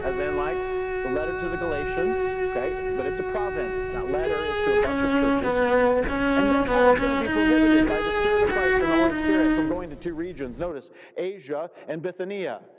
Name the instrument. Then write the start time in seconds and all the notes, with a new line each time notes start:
cello
0.00 F#4
4.24 G#4
4.85 C#4
5.42 B3
6.08 C#4
6.67 B3
6.98 C#4
7.25 D#4
7.87 G#4
8.50 F#4
8.80 E4
9.10 D#4